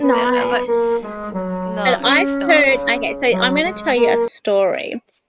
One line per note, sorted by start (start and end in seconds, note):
0.00 0.66 B3
0.66 0.99 A#3
1.02 1.32 G#3
1.32 1.98 F#3
1.98 2.64 C#4
2.65 3.31 C#3
3.31 3.63 F#3
3.63 3.95 G#3
3.95 4.28 A#3